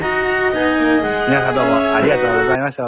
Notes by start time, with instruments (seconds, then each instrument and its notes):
0.00 double bass D#4, cello F#4, clarinet D#5 A#5
0.52 double bass B3, cello D#4, clarinet G#5
0.78 double bass A#3
0.99 double bass G#3, cello G#4, clarinet F#5
1.55 double bass C#4, clarinet C#5 E5
2.05 double bass D#4, cello F#4, clarinet B4 F#5
2.31 clarinet A4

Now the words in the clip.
皆さんどうもありがとうございました。